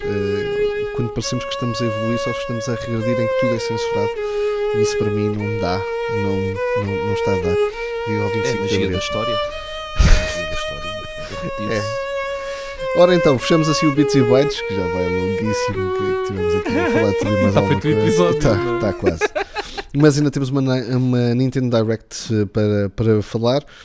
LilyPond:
\new Staff \with { instrumentName = "violin" } { \time 4/4 \tempo 4 = 101 gis'2 cis''2~ | cis''4 c''4 ais'4 gis'4~ | gis'4 ais'2 b'8 ais'8~ | ais'8 gis'8 ais'2 d''4 |
dis''2. cis''4~ | cis''4. c''4 cis''4 gis'8~ | gis'8 ais'4. b'8 fis'4 gis'8 | ais'4 c''8 ais'8 a'4 f'4 | }